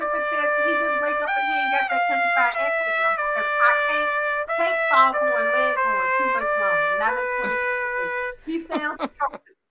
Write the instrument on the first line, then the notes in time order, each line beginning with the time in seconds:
trumpet
0.00 D5
1.27 G5
1.89 F5
2.54 E5
3.17 D5
4.48 E5
5.12 D5
5.76 C5
6.40 D5
7.07 B4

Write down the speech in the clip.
him for tests, and he just wake up and he ain't got that countrified accent no more. Because I can't take Foghorn Leghorn too much longer. Not in 2023. He sounds atrocious.